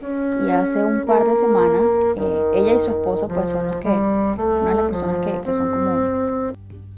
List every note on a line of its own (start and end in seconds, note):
0.00 1.06 C#4
1.06 2.15 A#3
2.16 3.25 D#3
3.28 3.82 F3
3.83 4.36 G3
4.36 4.90 A3
4.90 5.43 F3
5.43 6.53 C4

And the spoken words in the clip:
y hace un par de semanas eh, ella y su esposo pues son los que, una de las personas que, son como,